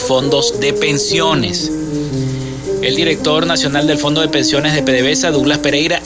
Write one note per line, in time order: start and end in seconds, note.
0.00 0.25 C4
0.26 0.52 A#3
0.52 1.05 G#3
1.09 1.32 G3
1.32 1.58 F3
1.59 1.85 D#3
1.85 2.09 D3
2.09 2.62 C3
2.65 3.18 G3
3.18 3.71 C4
3.73 4.25 D4
4.25 4.51 D#4
4.52 4.76 D4
4.76 5.29 C4
5.30 5.84 D4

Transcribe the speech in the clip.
fondos de pensiones. El director nacional del Fondo de Pensiones de PDVSA, Douglas Pereira,